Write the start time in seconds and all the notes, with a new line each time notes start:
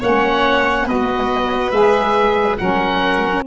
0.00 A#3 C#4 C#5 F#5
0.86 B3 F#4 B4 D#5
1.71 G#3 G#4 E5
2.57 F#3 C#4 A#4 F#5